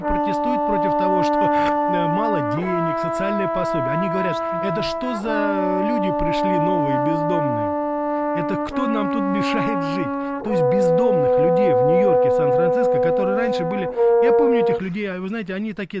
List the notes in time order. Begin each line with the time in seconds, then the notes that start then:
0.00 D4
2.62 E4
5.23 D4
8.70 C#4
10.46 B3
13.93 A#3